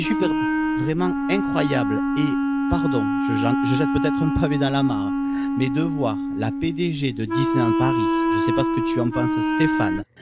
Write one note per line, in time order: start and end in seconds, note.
0.00 0.91 D#4
0.95 7.27 C#4
7.27 9.09 E4
9.09 10.00 D#4